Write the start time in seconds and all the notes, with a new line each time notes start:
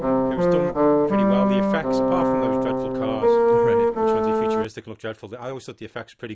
0.00 C3
0.36 F3
0.73 D3
1.08 G3
1.81 C3
3.20 A#3
3.94 A3